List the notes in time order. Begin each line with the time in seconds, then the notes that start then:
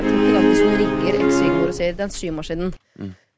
0.00 G#2 C4 D#4 G#4
0.61 C3 G#3
1.15 C#3 C#4 F4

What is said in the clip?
Jeg tror ikke da at Hvis hun ringer eks-svigermor og sier 'den symaskinen' eh, skal